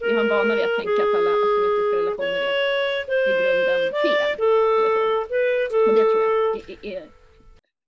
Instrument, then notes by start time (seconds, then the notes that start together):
clarinet
0.00 A#4
0.83 G#4
2.18 C#5
3.07 C5
3.92 D5
4.38 A4
5.29 B4
5.70 A4